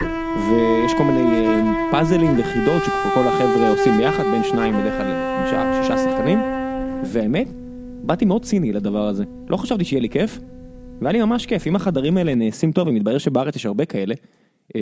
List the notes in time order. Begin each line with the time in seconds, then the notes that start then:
0.02 E4
2.35 G4
4.71 C4
7.05 B3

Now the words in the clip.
ויש כל מיני אה, פאזלים וחידות שכל החבר'ה עושים ביחד, בין שניים בדרך כלל לחמישה, שישה שחקנים, והאמת, באתי מאוד ציני לדבר הזה, לא חשבתי שיהיה לי כיף, והיה לי ממש כיף, אם החדרים האלה נעשים טוב, ומתברר שבארץ יש הרבה כאלה,